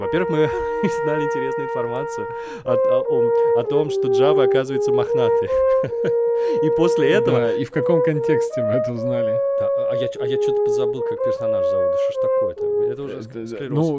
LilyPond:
\new Staff \with { instrumentName = "horn" } { \time 4/4 \tempo 4 = 148 ais'1~ | ais'2~ ais'8 c''4 ais'8~ | ais'4 gis'8 g'2 gis'8~ | gis'8 ais'4 c''4 ais'4.~ |
ais'2. b'4 | ais'4 dis''4 cis''2~ | cis''4 gis'2 ais'8 c''8 | cis''2 c''4 gis'4 | }